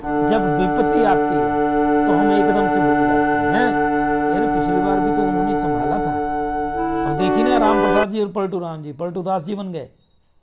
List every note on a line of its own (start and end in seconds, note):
0.00 7.16 D3
0.00 6.72 D4
0.00 7.61 A4
0.00 8.04 F#5
6.73 7.15 E4
7.15 8.04 D4
7.15 7.60 F#4
7.61 8.04 G4
7.61 8.04 B4